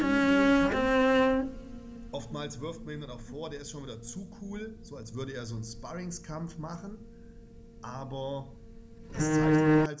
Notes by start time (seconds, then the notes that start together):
0.00 C#4
0.72 C4
1.41 A#3
9.19 D#3